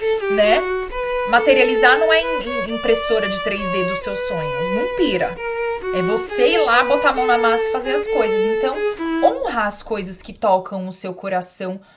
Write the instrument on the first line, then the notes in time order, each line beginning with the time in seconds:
violin
0.00 A4
0.20 G4
0.44 F#4
0.91 B4
1.36 A4
2.21 B4
2.45 C#5
2.68 D5
3.58 C#5
4.01 B4
5.36 A#4
5.82 F#4
6.29 G#4
6.50 A4
6.69 B4
7.14 A4
7.84 G#4
8.05 A4
8.74 G#4
8.98 E4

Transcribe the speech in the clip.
né? Materializar não é impressora de 3D dos seus sonhos, não pira. É você ir lá, botar a mão na massa e fazer as coisas. Então, honrar as coisas que tocam o seu coração